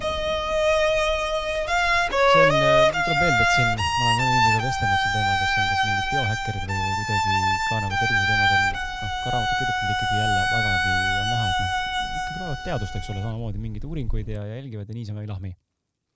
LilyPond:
\new Staff \with { instrumentName = "violin" } { \time 4/4 \tempo 4 = 144 dis''1 | f''4 cis''4 dis''4 f''4~ | f''4 ais''4 a''4 g''4~ | g''1 |
a''2. g''4~ | g''4 fis''2.~ | fis''1~ | fis''1 | }